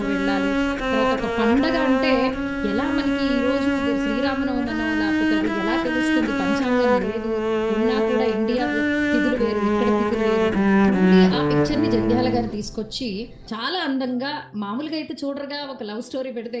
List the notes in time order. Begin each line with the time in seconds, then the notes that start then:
0.00 C#4
0.79 C4
1.18 A#3
1.58 C4
2.33 C#4
4.67 D#4
5.47 E4
5.86 D#4
6.26 C#4
6.62 B3
7.02 A3
8.57 D4
9.37 G#3
10.13 A3
10.54 G3
10.93 F#3
11.30 D3
11.69 A2